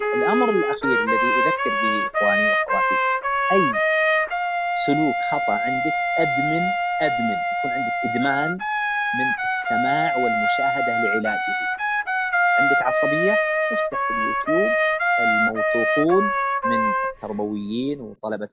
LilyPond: \new Staff \with { instrumentName = "trumpet" } { \time 4/4 \tempo 4 = 112 gis'4. ais'8 c''4 cis''4 | dis''4 c''4 cis''4 dis''4 | f''1~ | f''1 |
gis''4. fis''8 f''2~ | f''4 fis''4 gis''8 fis''8 f''4 | dis''2 cis''4 dis''4 | f''4 dis''4 cis''4 c''4 | }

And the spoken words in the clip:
الأمر الأخير الذي أذكر به إخواني وأخواتي أي سلوك خطأ عندك أدمن أدمن يكون عندك إدمان من السماع والمشاهدة لعلاجه. عندك عصبية افتح في اليوتيوب الموثوقون من التربويين وطلبة